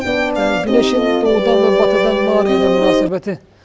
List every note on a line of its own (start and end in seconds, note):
0.00 0.66 B3
0.00 0.64 D4
0.00 0.67 D5
0.00 0.31 G5
0.35 0.66 F5
0.66 1.25 C4
0.66 0.97 D#4
0.66 0.93 G4
0.66 1.24 D#5
0.93 1.25 F4
0.93 1.24 A4
1.24 2.47 G3
1.24 3.09 G4
1.24 2.48 B4
1.24 2.45 D5
2.45 2.77 C4
2.45 3.09 C5
2.45 3.06 D#5
2.77 3.08 D#4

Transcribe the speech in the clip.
Yani güneşin doğudan ve batıdan mağarayla münasebeti